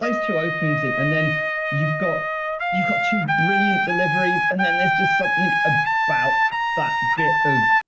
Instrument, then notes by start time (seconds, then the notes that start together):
trumpet
0.02 D#5
2.59 F5
3.27 G5
3.88 G#5
4.57 G5
5.22 G#5
5.85 A5
6.51 A#5
7.17 A5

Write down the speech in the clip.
those two openings in, and then you've got you've got two brilliant deliveries, and then there's just something about that bit of